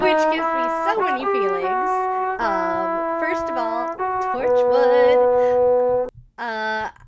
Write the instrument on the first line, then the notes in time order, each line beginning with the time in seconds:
trombone
0.00 D#4
0.37 E4
0.99 F#4
1.22 G4
1.62 F#4
2.40 E4
3.98 F#4
4.41 B3